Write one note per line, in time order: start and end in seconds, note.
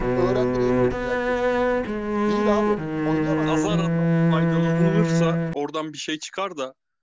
0.00 0.91 B2
0.91 1.83 B3
1.86 2.77 G#3
2.77 3.68 D#3
3.68 5.53 E3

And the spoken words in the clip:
öğrendi diye seviniyor herkes. Değil abi. Oynayamaz. azar azar faydalanılırsa oradan bir şey çıkar da